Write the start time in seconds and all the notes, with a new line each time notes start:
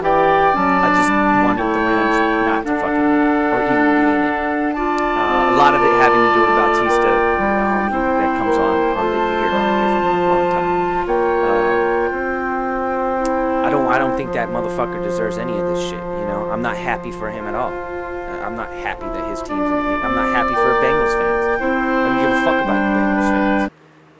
0.00 E3 G4 D5 G5
0.54 F#3 C#4 A5
0.82 D4
1.06 G3
1.55 A3 E4 C#5 G5
2.63 D4 A4 F#5
4.72 F4 D5 A5
5.27 C4
5.79 A#3
6.32 A3
6.84 A#3 G5
7.38 G3
7.89 C4 E4 C5
8.44 A#3
8.95 A3 F4 A5
9.50 G3
10.02 F3
11.06 A#3 C#5 G5
12.10 C4 C5
13.18 E4
14.20 F3 F4 A5
17.38 F4
18.99 E4
19.48 D4 D5
20.00 C4
20.51 A#3 G5
21.59 C4 E4 C5
22.64 G3 D4
23.15 B4